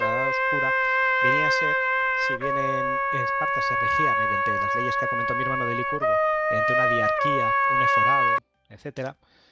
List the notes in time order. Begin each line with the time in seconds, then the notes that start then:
0.00 C5
2.41 C#5
6.00 D#5
7.18 C#5